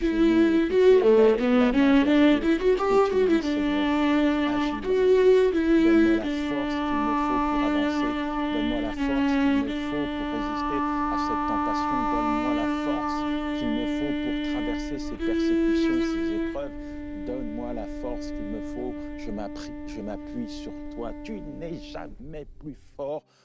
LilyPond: \new Staff \with { instrumentName = "viola" } { \time 4/4 \tempo 4 = 87 e'4 fis'8 a8 b8 cis'8 d'8 e'16 fis'16 | g'8 fis'16 e'16 d'2 fis'4 | e'4 d'2.~ | d'4 cis'4 d'2~ |
d'1~ | d'2 e'2 | d'1~ | d'1 | }